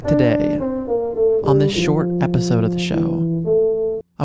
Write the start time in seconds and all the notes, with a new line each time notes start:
0.03 D4
0.59 C4
0.87 A#3
1.14 A3
1.43 G3
1.75 F3
2.90 E3
3.45 A3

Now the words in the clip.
today, on this short episode of the show, I